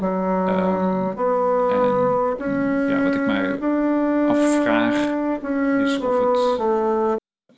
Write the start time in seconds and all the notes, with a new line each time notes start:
0.00 F#3
1.16 B3
2.38 C#4
3.59 D4
5.42 C#4
5.99 B3
6.57 A3